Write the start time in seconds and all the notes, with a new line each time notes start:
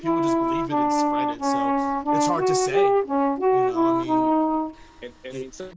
0.00 E4
0.67 D4
1.36 C#4
2.03 D4
2.36 F#4
2.69 G4
3.04 C#4
3.38 F#4
3.71 E4
4.04 D#4